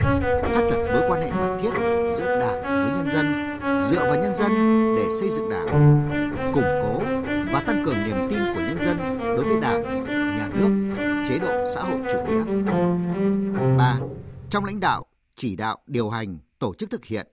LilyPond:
\new Staff \with { instrumentName = "double bass" } { \time 4/4 \tempo 4 = 137 cis'8 b8 ais4 b4 fis4 | ais4 b4 cis'4 d'4~ | d'16 cis'8. b4 a2~ | a4 d4 d'8 c'8 b4 |
c'8 d'8 e'8 d'8 e'8 c'8 f'8 e'8 | d'8 c'8 ais8 a8 ais8 c'8 d'4 | g4 d'4 b4 c'8 b8 | a8 g8 f4 g4 c4 | }